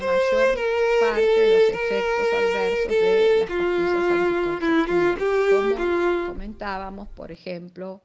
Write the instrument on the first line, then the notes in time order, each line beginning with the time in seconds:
violin
0.00 C5
0.56 A#4
1.15 A4
1.72 A#4
2.89 A4
3.49 F4
4.60 E4
4.87 F4
5.19 G4
5.77 F4